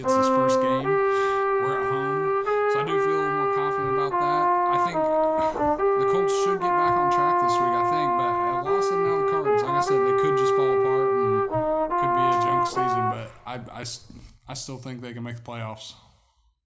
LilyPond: \new Staff \with { instrumentName = "trombone" } { \time 4/4 \tempo 4 = 146 c'2 g'2~ | g'2 gis'4 g'4~ | g'2 f'2 | dis'4. d'8 g'2 |
f'1~ | f'4 g'2 gis'8 f'8 | g'1 | dis'4 f'2 fis'4 | }